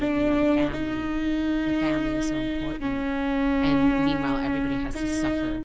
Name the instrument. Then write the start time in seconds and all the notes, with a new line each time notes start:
viola
0.00 D4
0.72 D#4
2.79 C#4
4.94 D#4